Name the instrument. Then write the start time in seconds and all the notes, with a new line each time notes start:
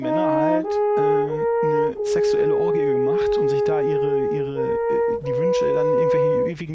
horn
0.01 D#4
0.63 G#4
1.28 A#4
1.95 G#4
4.54 A#4
5.23 B4